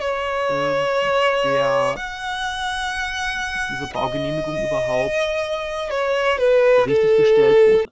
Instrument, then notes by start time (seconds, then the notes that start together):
violin
0.00 C#5
1.96 F#5
3.95 D#5
5.90 C#5
6.38 B4
6.87 A4